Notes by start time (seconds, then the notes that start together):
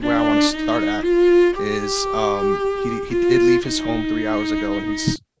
0.02 D4
0.52 D#4
1.02 F4
1.54 G4
3.11 F4
3.63 D#4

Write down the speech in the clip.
where I want to start at, is um, he he did leave his home three hours ago, and he's